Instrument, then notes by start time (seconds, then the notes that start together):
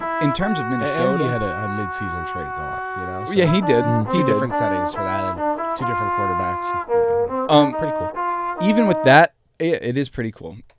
trombone
0.00 E4
0.39 F#4
3.44 E4
3.61 D4
4.06 C4
4.50 D4
4.95 E4
5.36 D4
5.57 E4
5.81 F4
6.87 A#3
7.28 C4
7.50 D4
7.71 D#4
8.15 F4
8.56 D#4